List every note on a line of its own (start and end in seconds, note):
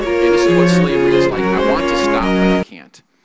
0.00 0.46 A#3
0.00 0.70 F4
0.00 0.46 A#4
0.00 1.09 C#5
0.46 0.88 F3
0.46 0.68 G#4
0.71 0.88 D#4
0.71 0.89 F#4
0.88 1.31 C#3
0.88 1.31 F4
0.88 1.31 G#4
1.11 1.32 C5
1.31 1.56 F#3
1.31 2.63 C#4
1.31 1.74 F#4
1.31 1.57 A#4
1.56 1.77 G#3
1.56 1.77 C5
1.77 1.98 A#3
1.77 2.21 F4
1.77 2.20 C#5
2.00 2.20 G#3
2.20 2.63 F#3
2.20 2.63 A#4
2.20 2.63 D#5